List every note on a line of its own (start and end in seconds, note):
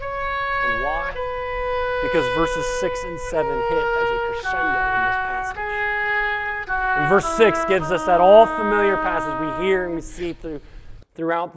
0.00 1.11 C#5
1.15 3.33 B4
3.33 4.42 A#4
4.42 5.54 F#4
5.55 6.66 G#4
6.67 7.22 F#4
7.22 7.77 E4
7.78 10.01 D#4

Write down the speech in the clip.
And why? Because verses 6 and 7 hit as a crescendo in this passage. And verse 6 gives us that all familiar passage we hear and we see through throughout